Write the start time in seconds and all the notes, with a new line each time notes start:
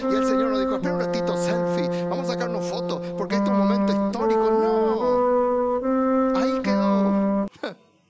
0.00 C4
0.81 F3
3.29 G3
4.17 A3
4.97 B3
5.80 C4
6.63 G3